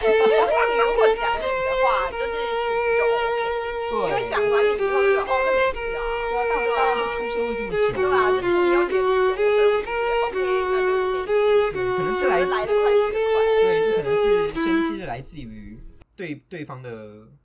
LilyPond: \new Staff \with { instrumentName = "violin" } { \time 4/4 \tempo 4 = 128 a'4 ais'4 a'8 ais'8 c''4~ | c''8 ais'2.~ ais'8~ | ais'4~ ais'16 gis'4 g'4 c''8.~ | c''16 ais'2.~ ais'8.~ |
ais'8 gis'8 fis'4 f'4 fis'4 | gis'4 ais'4 fis'2 | gis'4 fis'2 gis'4 | a'2 gis'4 e'4 | }